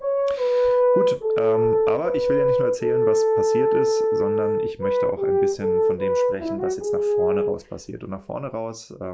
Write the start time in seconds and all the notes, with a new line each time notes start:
0.00 C#5
0.37 B4
1.21 A4
2.02 B4
2.80 A4
4.79 B4
5.17 G4
5.60 A4
5.98 B4
6.40 E4
6.59 F#4
6.79 G#4